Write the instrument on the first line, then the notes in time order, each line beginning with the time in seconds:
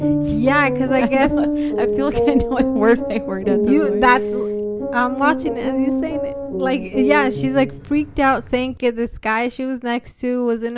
tuba
0.00 D4
0.45 C#4
0.64 B3
0.86 C#4
1.28 D4
1.70 G#3
2.13 A#3
2.57 C4
2.97 C#4
3.43 G#3
4.80 C#4
5.21 C4
5.45 A#3
5.63 C4
6.10 C#4
6.51 F#3
6.92 G#3
7.34 C#3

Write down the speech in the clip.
yeah, because I know- guess I feel like I know it word by word at you. point. That's I'm watching it as you saying it. Like yeah, she's like freaked out, saying that this guy she was next to wasn't